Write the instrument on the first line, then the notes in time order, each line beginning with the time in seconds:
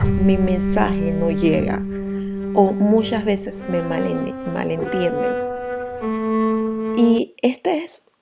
double bass
0.00 G3
3.59 C4
4.83 B3
6.01 A3